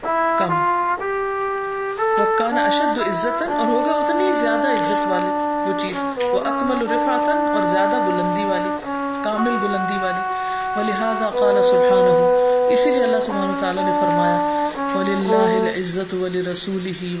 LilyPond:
\new Staff \with { instrumentName = "trombone" } { \time 4/4 \tempo 4 = 122 e'4 f'4 g'2 | a'4 d'4 e'4 d'4~ | d'1 | cis'8 b8 cis'4 d'2~ |
d'2 cis'4 fis'4~ | fis'2. b4~ | b2. cis'4 | d'2 cis'4 a4 | }